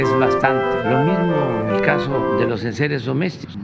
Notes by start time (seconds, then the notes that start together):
0.00 C3 E4 G4 C5
0.20 F4 D5
0.40 C4 G4 C5 E5
0.61 B3
0.81 A3 A4 F5
1.05 G3 E5
1.26 F3 D5
1.66 G3 G4 B4
1.87 F4
2.08 C3 E4 G4 C5